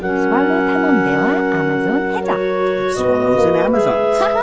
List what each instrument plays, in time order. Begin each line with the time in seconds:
0.00 tuba F#3, clarinet C#4 F#5, horn A#4
2.23 clarinet F#4 C#5
2.95 tuba B3, horn B4, clarinet D#5
3.36 tuba A#3
3.71 tuba G#3, clarinet G#4 E5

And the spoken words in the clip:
스왈로 탐험대와 아마존 해적. Swallows and Amazons.